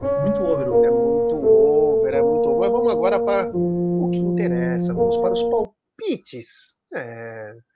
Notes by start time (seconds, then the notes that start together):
0.01 C#4
0.71 A#3
1.42 A3
2.11 A#3
3.53 F3
4.96 A#3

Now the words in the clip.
Muito over. O... É muito over, é muito over. Mas vamos agora para o que interessa. Vamos para os palpites é,